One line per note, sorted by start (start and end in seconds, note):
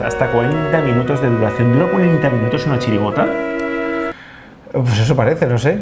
0.00 1.06 A#3
0.00 3.10 F#4
0.00 1.02 C#5
0.00 0.52 F#5
0.53 1.05 E5
1.02 3.10 B3
1.02 3.08 B4
1.02 3.10 D#5
3.10 4.12 C#4
3.10 4.12 E4
3.10 4.12 A#4
3.10 4.12 E5